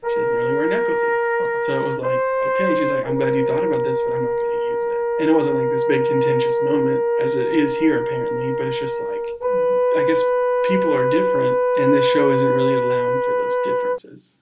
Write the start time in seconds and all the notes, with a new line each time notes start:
0.02 A#4
2.02 C5
3.06 A#4
9.41 B4